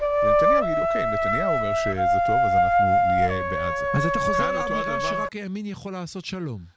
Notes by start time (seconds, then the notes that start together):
0.00 D5
0.61 E5
1.95 F5
3.28 C#5